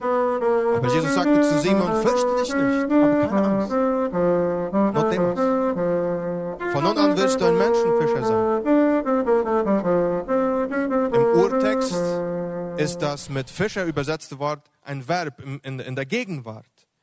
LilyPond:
\new Staff \with { instrumentName = "bassoon" } { \time 4/4 \tempo 4 = 146 b4 ais4 b8 cis'8 d'4 | g8 a8 b4 cis'4 d'4 | g4 c'4 f4. g8 | a8 f8 c'4 f2 |
f'8 e'8 d'8 c'8 ais2 | a4 d'4 c'8 ais8 a8 g8 | f4 c'4 cis'8 c'8 ais4 | c'4 f2. | }